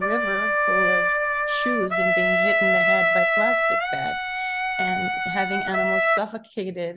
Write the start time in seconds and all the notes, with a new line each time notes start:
0.00 D5
1.90 E5
3.80 F#5
5.72 E5